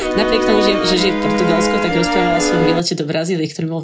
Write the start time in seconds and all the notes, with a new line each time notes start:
0.00 B3 D#4 F#4 D#5
0.74 A#3
0.96 G#3 B4 F5
1.88 A#3 D4 A#4
2.35 B3 G#4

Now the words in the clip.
Napriek tomu, že žije v Portugalsku, tak rozprávala o svojom výlete do Brazílie, ktorý bol